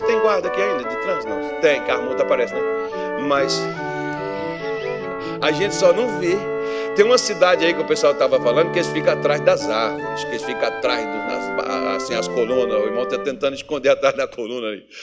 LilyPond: <<
  \new Staff \with { instrumentName = "trumpet" } { \time 4/4 \tempo 4 = 144 cis''4 d''4 e''4 fis''4~ | fis''4 e''2 d''4 | e''4 fis''4 e''2~ | e''4 fis''2 e''4~ |
e''1 | d''2. fis''4 | a''4 g''4 f''2 | e''4 f''8 e''8 d''2 | }
  \new Staff \with { instrumentName = "horn" } { \time 4/4 a'4 b'4 a'2 | b'2 a'2 | g'4 fis'4 b'4 a'4~ | a'1~ |
a'2 ais'4 a'4 | fis'2. a'4~ | a'2. g'4~ | g'4 a'4 b'2 | }
  \new Staff \with { instrumentName = "trombone" } { \time 4/4 e'4 fis'4 e'4 d'4~ | d'2 cis'4 d'4 | cis'4 d'2 cis'8 b8 | cis'4 d'2 cis'4~ |
cis'2 d'4 cis'4 | a2. d'4 | e'8 d'8 e'4 d'2 | c'2 g'2 | }
  \new Staff \with { instrumentName = "tuba" } { \time 4/4 a4 b4 cis'4 d'8 cis'8 | b8 a8 g4 a4 fis4 | e4 d4 g8 e8 a8 g8 | fis8 e8 d8 e8 fis8 d8 a4~ |
a2 g4 a4 | d2. d'4 | cis'2 d'4 b4 | c'4 f4 g2 | }
>>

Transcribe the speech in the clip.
tem guarda aqui ainda de trânsito? Não, tem, carro multa aparece, né? Mas a gente só não vê. Tem uma cidade aí que o pessoal estava falando que eles ficam atrás das árvores, que eles ficam atrás das assim, as colunas. O irmão está tentando esconder atrás da coluna ali.